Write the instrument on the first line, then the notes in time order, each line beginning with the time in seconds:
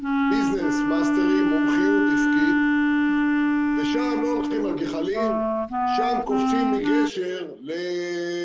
clarinet
0.00 C#4
0.58 D4
5.11 A3
5.68 B3
6.26 C4
6.80 D4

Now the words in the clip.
Business Mastery, מומחיות עסקית, ושם לא הולכים על גחלים, שם קופצים מגשר